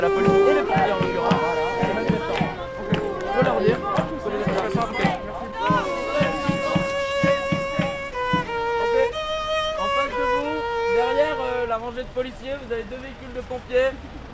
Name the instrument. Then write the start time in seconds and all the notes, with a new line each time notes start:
violin
0.00 G4
0.66 A#4
2.57 C5
5.83 C#5
8.12 B4
8.46 A#4
9.12 D#5
9.76 C#5
10.11 B4
10.43 A#4